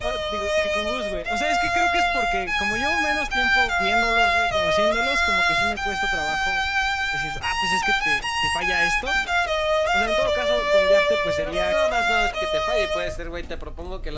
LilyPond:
\new Staff \with { instrumentName = "violin" } { \time 4/4 \tempo 4 = 146 dis''2. f''4~ | f''2 gis''2 | g''4 f''2 dis''4 | f''2 g''2~ |
g''2 ais''4 g''8 gis''8 | ais''4 gis''4 g''8 f''8 dis''4 | f''8 dis''8 d''2. | dis''4 f''4 dis''2 | }